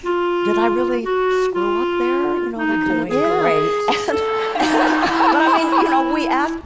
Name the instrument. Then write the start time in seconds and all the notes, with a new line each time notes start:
clarinet
0.03 F4
1.02 F#4
1.52 F4
2.55 D#4
3.07 G#4
4.08 A4
4.56 D#4
5.07 E4